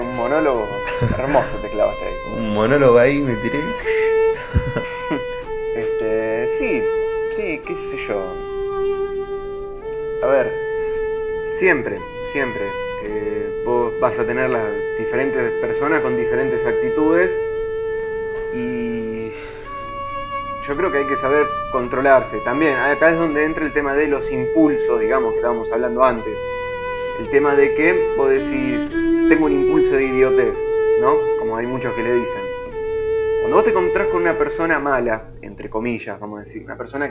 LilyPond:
\new Staff \with { instrumentName = "viola" } { \time 4/4 \tempo 4 = 55 c''8 b'8 c''2 b'8 a'8 | b'4 a'2 g'4~ | g'4 a'2 b'4 | a'1~ |
a'2 cis''4 d''4 | cis''2 a'2 | b'4 a'4 d'8 e'8 fis'8 g'8 | a'4 b'4 a'2 | }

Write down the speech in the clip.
un monólogo hermoso te clavaste ahí. un monólogo ahí me tiré. este, sí, sí, qué sé yo. A ver, siempre, siempre. Eh, vos vas a tener las diferentes personas con diferentes actitudes y yo creo que hay que saber controlarse. También, acá es donde entra el tema de los impulsos, digamos, que estábamos hablando antes. El tema de que vos decís, tengo un impulso de idiotez, ¿no? Como hay muchos que le dicen. Cuando vos te encontrás con una persona mala, entre comillas, vamos a decir, una persona